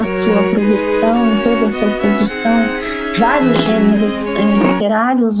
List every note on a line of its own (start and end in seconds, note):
0.00 0.57 F#3
0.00 0.58 F#4
0.00 0.56 A#4
0.00 0.57 C#5
0.56 1.15 G#3
0.56 1.14 D#4
0.56 1.13 G#4
0.56 1.13 B4
1.13 1.71 A#3
1.13 1.71 C#4
1.13 2.26 F#4
1.13 1.70 C#5
1.71 1.99 B3
1.71 2.28 B3
1.71 2.00 D#5
1.99 2.27 C#4
1.99 2.26 E5
2.26 2.85 C4
2.26 3.41 D#4
2.26 4.53 G#4
2.26 2.81 F#5
2.81 3.41 C#4
2.81 3.94 E5
3.41 3.67 E3
3.41 3.98 C#4
3.67 3.95 F#3
3.95 4.53 G#3
3.95 4.25 C4
3.95 4.24 D#5
4.25 4.81 C#4
4.25 4.81 C#5
4.53 4.81 F#3
4.53 4.81 A#4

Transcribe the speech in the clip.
a sua produção, toda a sua produção, vários gêneros é, literários